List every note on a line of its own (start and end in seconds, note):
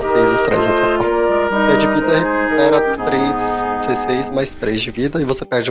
0.00 0.52 D#3
0.00 0.49 G4
0.00 0.49 A#4
0.00 0.98 D#5
0.49 1.02 A3
0.49 1.50 F4
0.49 0.99 C5
1.00 1.28 A#3
1.00 2.22 A#4
1.00 1.50 D5
1.28 1.49 G#3
1.49 1.98 G3
1.49 2.84 D#4
1.49 2.00 D#5
1.99 2.48 G#3
1.99 2.48 C5
2.22 2.72 G#4
2.48 2.96 D#3
2.48 2.97 A#4
2.73 2.97 G4
2.84 2.96 C#4
2.96 4.44 G#2
2.96 4.45 B3
2.96 4.44 D#4
2.96 4.44 G#4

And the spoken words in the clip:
6 estresse no total. A de vida recupera 3 C6 mais 3 de vida e você perde